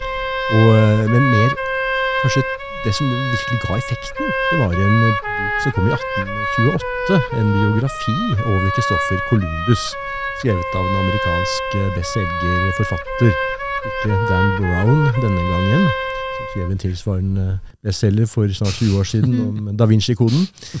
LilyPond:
\new Staff \with { instrumentName = "oboe" } { \time 4/4 \tempo 4 = 115 c''2 cis''4 c''4~ | c''4 cis''2. | c''4 cis''4 gis'4 ais'8 c''8 | cis''4 b'4 ais'4 dis''4 |
cis''2 dis''4 cis''4 | c''2. cis''4~ | cis''4 c''4 cis''8 c''8 ais'4 | gis'8 ais'8 c''2. | }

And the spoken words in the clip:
Og, eh, men mer kanskje det som virkelig ga effekten, det var en eh, bok som kom i 1828. En biografi over Kristoffer Columbus, skrevet av en amerikansk eh, bestselgerforfatter. Ikke Dan Brown denne gangen, som skrev en tilsvarende bestselger for snart 20 år siden om Da Vinci-koden,